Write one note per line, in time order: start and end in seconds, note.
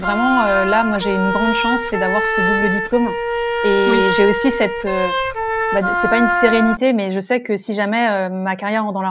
0.02 0.99 F4
1.00 1.92 A#4
1.92 2.89 A4
2.92 4.85 A#4
4.85 5.34 C5
5.34 5.80 A4
5.80 6.77 F4